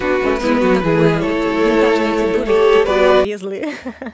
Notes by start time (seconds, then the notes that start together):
0.00 B3 D4 F#4 B4
0.21 A3 C#4
0.40 G#3 B3 E4
0.59 F#3 F#4
0.83 E3 E4 G#4
1.19 A3 A4 C#5
2.45 G4 A4 C#5
2.84 B3 F#4 B4 D5